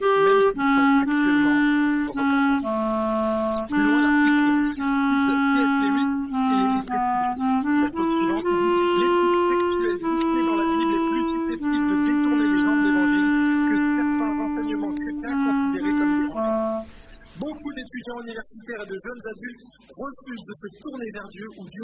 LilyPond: \new Staff \with { instrumentName = "clarinet" } { \time 4/4 \tempo 4 = 114 g'4 cis'4 d'2 | cis'4 a2 d'4~ | d'4 cis'2. | c'4 b4 c'8 d'8 e'4 |
f'2. e'4~ | e'2 d'2~ | d'1~ | d'4 cis'4 d'4 a4 | }